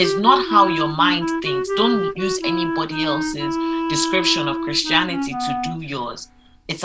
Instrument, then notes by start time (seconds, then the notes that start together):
clarinet
0.00 G4
0.22 F#4
0.45 E4
0.95 D4
1.18 E4
1.42 F#4
1.65 G4
2.15 F#4
2.38 E4
2.87 D#4
3.36 E4
4.81 D#4
5.07 C#4
5.28 B3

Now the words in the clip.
it's not how your mind thinks. Don't use anybody else's description of Christianity to do yours. It's